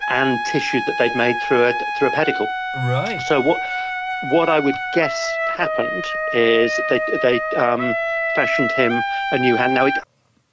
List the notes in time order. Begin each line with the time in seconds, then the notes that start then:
0.00 G#5
2.22 F#5
5.01 E5
5.59 D#5
7.78 E5
8.89 G5